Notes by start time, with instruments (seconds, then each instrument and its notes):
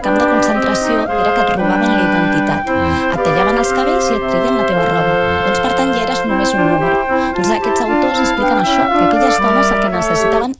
0.00 bassoon B3, clarinet D4, oboe G4, flute D5
0.52 bassoon C4, clarinet C4, flute D#5
0.79 clarinet D#4
1.05 bassoon G#3, clarinet G#4, oboe C5, flute F5
1.56 bassoon G3, clarinet D4, oboe B4, flute G5
2.63 bassoon C4, clarinet E4, oboe C5
3.12 bassoon B3, clarinet G4, oboe D5, flute F5
3.63 bassoon C4, oboe C5
4.19 bassoon C3, flute E5
4.71 bassoon F3, clarinet A4, flute F5
6.25 bassoon C4, clarinet E4, flute G5
6.53 bassoon D4, clarinet F4
6.78 bassoon E4, clarinet G4
7.07 bassoon C4, clarinet E4
7.31 bassoon F4, clarinet F4, flute A5
7.58 bassoon E4, clarinet G4
7.84 bassoon D4, clarinet F4, oboe F5
8.12 bassoon C4, clarinet E4
8.35 bassoon B3, clarinet D4, flute G5
8.62 bassoon C#4, clarinet E4, oboe E5
8.87 bassoon D4, clarinet F4, flute F5
9.15 clarinet A4, oboe D5
9.37 bassoon G3, clarinet A#4, flute E5
9.90 bassoon A3, clarinet A4, oboe C#5
10.19 clarinet G4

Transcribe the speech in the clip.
camp de concentració era que et robaven la identitat. Mm. Et tallaven els cabells i et treien la teva roba. Mm. Doncs, per tant, ja eres només un número. Doncs aquests autors expliquen això, que aquelles dones el que necessitaven